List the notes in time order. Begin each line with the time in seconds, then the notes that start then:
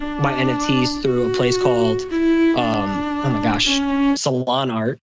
0.00 D4
1.05 F#4
2.11 E4
2.58 D4
3.66 C#4